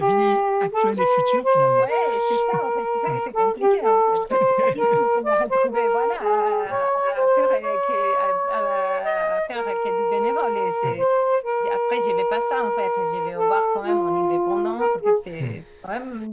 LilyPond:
\new Staff \with { instrumentName = "saxophone" } { \time 4/4 \tempo 4 = 126 g'4. a'8 b'4 c''4 | ais'2. a'8 g'8 | a'4 c''4 ais'4 d''8 c''8 | ais'4 gis'4 cis''4 c''4 |
cis''2. dis''4 | ais'2. c''4 | ais'1 | a'4 f'2 ais'8 gis'8 | }